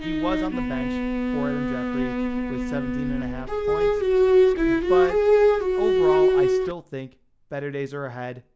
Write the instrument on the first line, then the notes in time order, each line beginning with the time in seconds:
viola
0.00 D#4
0.51 B3
3.47 G#4
4.01 F#4
4.56 E4
4.82 F#4
5.08 G#4
5.60 F#4